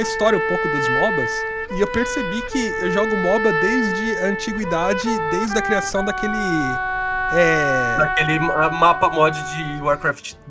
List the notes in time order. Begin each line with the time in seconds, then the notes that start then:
0.00 A4
1.68 B4
2.50 A4
4.62 B4
5.05 A4
5.48 G4
5.94 F#4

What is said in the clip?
história um pouco dos MOBAs e eu percebi que eu jogo MOBA desde a antiguidade, desde a criação daquele. É. Daquele ma- mapa mod de Warcraft